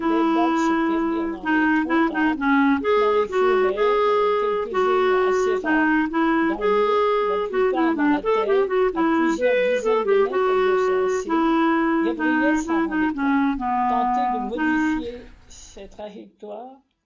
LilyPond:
\new Staff \with { instrumentName = "clarinet" } { \time 4/4 \tempo 4 = 128 e'2. dis'4 | e'8 dis'8 cis'4 gis'4 fis'4 | gis'2 fis'2 | dis'4 e'4 gis'2 |
fis'8 e'8 d'8 a'8 g'8 fis'8 e'4 | b'4 a'8 g'8 fis'2 | e'2 dis'4 e'8 dis'8 | cis'4 b2 dis'4 | }